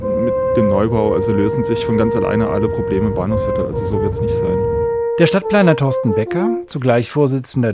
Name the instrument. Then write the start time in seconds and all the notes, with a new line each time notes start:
horn
0.00 C5
0.85 A#4
3.28 C5
3.72 A#4
3.92 A4
4.13 A#4
5.41 A4
5.59 A#4
5.85 C5
6.06 A4
6.25 F4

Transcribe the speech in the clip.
mit dem Neubau, also lösen sich von ganz alleine alle Probleme im Bahnhofsviertel. Also so wird es nicht sein. Der Stadtplaner Thorsten Becker, zugleich Vorsitzender